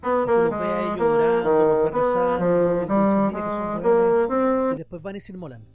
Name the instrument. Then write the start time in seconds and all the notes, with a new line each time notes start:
bassoon
0.03 B3
0.27 A#3
0.50 G#3
0.98 A#3
1.43 D#3
1.92 B3
2.38 F3
2.87 G3
3.32 G#3
3.82 A#3
4.28 C4